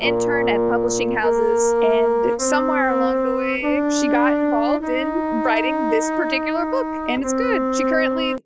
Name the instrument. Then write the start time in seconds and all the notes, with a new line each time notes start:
bassoon
0.00 A#2
1.21 A#3
2.37 C4
3.62 D4
4.81 D#4
7.21 C4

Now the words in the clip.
intern at publishing houses and somewhere along the way she got involved in writing this particular book and it's good. She currently